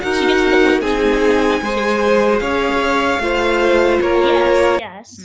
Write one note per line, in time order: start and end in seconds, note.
0.00 0.80 D#4
0.00 0.82 F#4
0.00 0.81 A#4
0.00 0.80 F#5
0.80 1.60 C4
0.80 1.63 D#4
0.80 1.61 G#4
0.80 2.39 G#5
1.61 2.41 G#3
1.61 3.21 G#4
1.61 2.42 C5
2.39 3.18 C#4
2.39 3.22 C#5
2.39 3.99 F5
3.18 3.98 A3
3.18 4.79 F4
3.18 4.02 C5
4.01 4.79 A#3
4.01 4.79 A#4
4.01 4.79 C#5